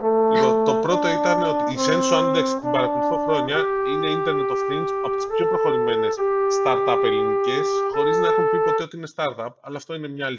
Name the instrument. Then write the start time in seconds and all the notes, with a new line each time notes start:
trombone
0.00 A3
0.88 D4
1.74 C4
2.61 D4
3.53 G4
5.29 A4
6.17 G4
7.93 A4